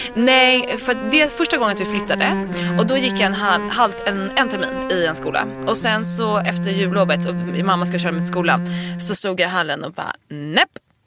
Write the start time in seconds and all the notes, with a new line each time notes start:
0.00 B3
0.80 C4
1.25 A#3
1.66 G#3
2.06 G3
2.47 F3
2.92 G3
3.30 G#3
3.73 A#3
4.17 C4
4.99 C3
5.79 F3